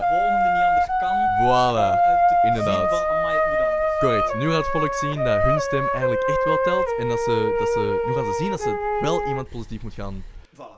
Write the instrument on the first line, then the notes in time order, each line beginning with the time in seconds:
flute
0.00 F5
0.86 F#5
1.76 F5
2.57 D#5
4.29 C#5
5.16 D#5
5.56 C#5
6.00 C5
6.86 A#4
8.59 G#4